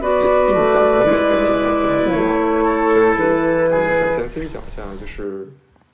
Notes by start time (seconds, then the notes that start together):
0.00 B3 F#4 B4 D5
0.53 A3
1.03 G#3 E4
2.09 A3 C#5
2.64 A4
3.17 E3 B4
3.70 G#4